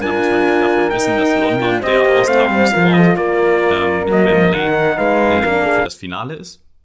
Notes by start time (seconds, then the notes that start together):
0.00 D4 F4 A#4 G#5
0.90 D#4 G5
1.59 D4 F4
1.80 C4 G4 C5 D#5
2.05 A#3
2.26 A3 C4 F5
2.49 G3
2.70 F3 F4 A#4
2.93 A4 D#5
3.16 A#3 A#4 D5
4.06 F#3 A#3 D#5
4.30 F3
4.53 D#3 D#4 F#5
4.97 G#3 B4 F5
5.42 A#3 D4 A#4
5.63 G#4